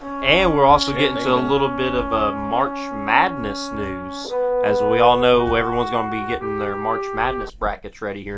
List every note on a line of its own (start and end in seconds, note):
0.00 4.29 C#4
4.29 5.36 B3
5.38 6.40 F#4
6.40 7.48 G4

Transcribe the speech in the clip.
And we're also Shit, getting to a little bit of uh, March Madness news. As we all know, everyone's going to be getting their March Madness brackets ready here